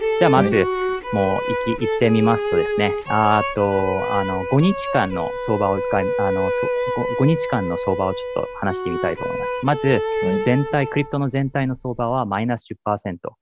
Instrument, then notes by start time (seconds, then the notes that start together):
violin
0.00 A4
0.38 G4
0.50 F#4
1.03 B4
1.79 A4
2.01 G#4
3.05 C#5
3.56 B4
4.59 C#5
5.09 B4
8.64 F#4
9.16 B4
9.64 A4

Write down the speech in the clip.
じゃあ、まず、もう行き、行ってみますとですね、あと、あの、5日間の相場を一回、あの、そ 5, 5日間の相場をちょっと話してみたいと思います。まず、はい。全体、クリプトの全体の相場はマイナス10%。